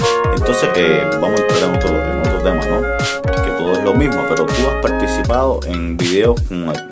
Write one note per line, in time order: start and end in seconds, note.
0.00 0.39 A#3
0.00 0.40 F4
0.00 0.40 A#4
0.00 0.39 C#5
0.39 0.59 G#3
0.39 0.78 F#4
0.39 0.81 C5
0.39 0.81 D#5
0.62 0.80 F#3
0.78 1.00 F3
0.78 3.22 G#4
0.78 1.21 C#5
0.78 1.21 F5
1.00 1.21 D#3
1.21 1.64 G#3
1.21 1.61 C5
1.21 1.61 D#5
1.61 1.81 C#3
1.61 2.64 C#5
1.61 2.42 F5
1.81 2.01 D#3
2.05 2.23 F3
2.23 2.43 F#3
2.44 2.84 G#3
2.44 2.81 D#5
2.64 2.82 C5
2.81 3.24 C#4
2.81 3.63 C#5
2.81 3.22 F5
3.25 3.64 A#3
3.25 3.63 C#4
3.25 3.66 F#5
3.63 4.05 C4
3.63 4.04 D#4
3.63 5.26 G#4
3.63 3.85 G#5
3.85 4.04 F#5
4.04 4.86 C#4
4.04 4.84 C#4
4.04 4.45 F5
4.46 4.85 D#5
4.84 5.24 C4
4.84 5.26 D#4
4.84 5.26 G#5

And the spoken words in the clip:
Entonces, eh, vamos a entrar en otro, en otro tema, ¿no? Que todo es lo mismo, pero tú has participado en videos con,